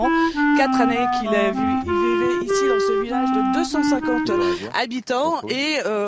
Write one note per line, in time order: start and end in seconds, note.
0.01 0.32 E4
0.33 0.62 D4
0.62 0.93 C4
0.93 1.23 B3
1.23 1.53 A3
1.53 1.83 C4
1.85 2.45 F4
2.45 3.06 G4
3.07 3.68 C4
3.70 3.98 D4
3.98 4.26 D#4
4.26 4.56 F4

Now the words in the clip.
ans, 4 années qu'il vivait ici dans ce village de 250 habitants, et